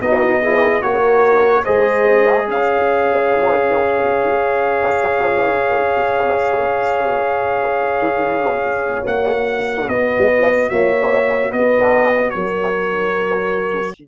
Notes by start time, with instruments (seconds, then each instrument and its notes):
0.00 tuba B3, trombone D#4, horn F#4, trumpet D#5
0.41 trombone E4, horn G#4
0.82 tuba A#3, trombone F#4, horn A#4, trumpet C#5
1.64 tuba G#3, trombone G#4, horn C5, trumpet D#5
2.47 tuba C#4, horn C#5, trumpet F5
9.04 tuba A#3, trombone F#4, trumpet F#5
9.88 tuba B3, horn B4, trumpet D#5
10.69 tuba A#3, horn C#5, trumpet E5
11.50 tuba B3, horn B4, trumpet D#5
12.30 tuba F#3, horn A#4, trumpet C#5